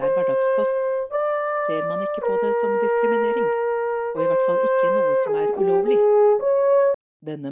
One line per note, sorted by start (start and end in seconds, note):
0.00 1.10 C5
1.10 2.21 D5
2.22 4.16 A#4
4.16 5.26 C5
5.26 5.54 G#4
5.56 5.83 G4
5.83 6.39 G#4
6.39 6.94 C#5